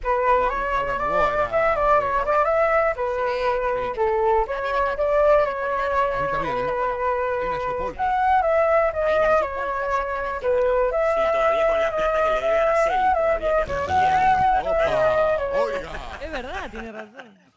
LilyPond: \new Staff \with { instrumentName = "flute" } { \time 4/4 \tempo 4 = 121 b'4 cis''4 d''4 e''8 d''8 | cis''8 d''8 e''4 b'2 | a'4 cis''4 d''4 cis''4~ | cis''4 b'2. |
fis''4 e''4 dis''4 cis''4~ | cis''4 b'4 e''2 | dis''4 e''4 fis''8 e''8 dis''8 cis''8 | fis''4. e''8 dis''4 cis''4 | }